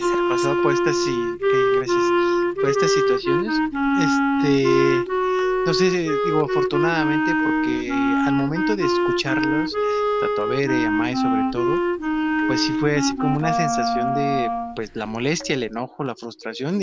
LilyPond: \new Staff \with { instrumentName = "clarinet" } { \time 4/4 \tempo 4 = 130 f'2. g'4 | f'4. g'16 gis'16 g'4 f'8 dis'8 | cis'2 f'4 fis'4~ | fis'4 gis'4 fis'8 f'8 dis'4~ |
dis'4 cis'4. dis'8 f'4 | dis'4 gis'2 dis'4 | c'4 f'4 dis'2 | cis'8 c'8 ais2. | }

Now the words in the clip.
pasado por estas que- gracias por estas situaciones este no sé si- digo afortunadamente porque al momento de escucharlos tanto a Bere a Mai sobre todo pues sí fue así como una sensación de pues la molestia el enojo la frustración